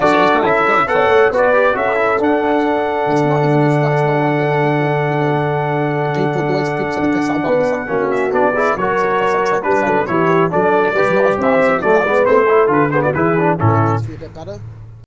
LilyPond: <<
  \new Staff \with { instrumentName = "trumpet" } { \time 4/4 \tempo 4 = 137 d''4 e''4 fis''4 d''4 | e''4 fis''2.~ | fis''1~ | fis''1~ |
fis''2~ fis''8 e''8 d''4 | cis''2 b'4 cis''4 | d''2 e''4 d''4 | c''4 b'8 c''16 d''16 b'4 a'4 | }
  \new Staff \with { instrumentName = "horn" } { \time 4/4 a'2 cis''4 b'4 | a'1~ | a'1~ | a'1~ |
a'4 b'4 fis'4. gis'8 | ais'2 b'8 a'8 g'4 | a'4 b'4 c''4 a'8 b'8~ | b'8 a'4 gis'16 fis'16 gis'4 e'4 | }
  \new Staff \with { instrumentName = "trombone" } { \time 4/4 fis'4 e'4 a'4 fis'8 g'8 | fis'8 e'8 d'2.~ | d'1~ | d'1~ |
d'2 cis'4 d'8 e'8 | fis'2 d'4 e'4 | d'4 g'2 a8 b8 | c'8 e'8 f'8 b8 e'8 d'8 cis'4 | }
  \new Staff \with { instrumentName = "tuba" } { \time 4/4 d'4 cis'4 b8 a8 b4 | cis'4 d'2 d4~ | d1~ | d1 |
d'4 b4 ais4 b4 | fis2 g8 fis8 e4 | fis4 g4 c'4 fis8 gis8 | a4 d4 e4 a,4 | }
>>